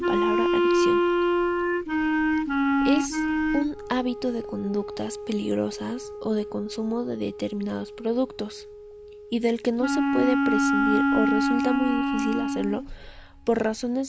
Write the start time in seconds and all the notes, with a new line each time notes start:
0.00 F4
1.85 D#4
2.45 C#4
3.09 D#4
3.65 G#4
9.79 C#4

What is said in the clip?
palabra adicción. Es un hábito de conductas peligrosas o de consumo de determinados productos y del que no se puede prescindir o resulta muy difícil hacerlo por razones